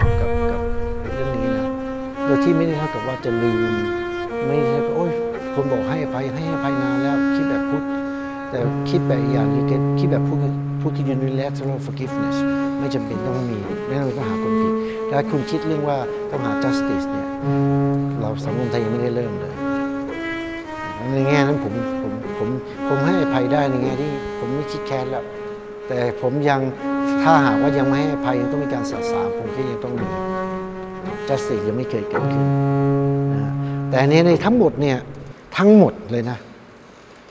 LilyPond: \new Staff \with { instrumentName = "double bass" } { \time 4/4 \tempo 4 = 56 ais4 c'4 cis'8 dis'8 f'4 | ais4 c'4 cis'2 | cis2.~ cis16 cis'8.~ | cis'16 fis8 gis8 a4 gis4 cis'8.~ |
cis'16 cis4 gis4 cis'8 e'8 dis'8 cis'16~ | cis'16 c'8 gis8 cis'4 gis4.~ gis16~ | gis4 cis'2 ais8 gis8 | fis4 gis4 cis2 | }